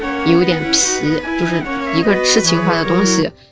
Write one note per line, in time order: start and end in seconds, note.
0.00 0.39 A#3
0.00 0.41 C#4
0.00 0.40 C#5
0.00 1.22 F#5
0.39 0.60 B3
0.39 0.62 D#4
0.39 1.61 B4
0.62 0.82 C#4
0.62 0.82 E4
0.83 1.03 D#4
0.83 1.03 F#4
1.03 1.24 B3
1.03 1.23 D#4
1.22 1.65 E4
1.22 1.45 E4
1.22 1.60 G#5
1.45 1.64 D#4
1.60 2.05 A#3
1.60 2.04 C#4
1.60 2.04 C#5
1.60 1.81 F#5
1.85 2.01 E5
2.01 2.42 B3
2.01 2.44 F#4
2.01 2.84 B4
2.01 2.42 D#5
2.42 2.82 E3
2.42 2.86 G#4
2.42 3.23 C#5
2.84 3.23 F#3
2.84 3.03 F#4
2.84 3.23 A#4
3.03 3.23 E4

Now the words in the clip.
也有点皮，就是一个吃情怀的东西，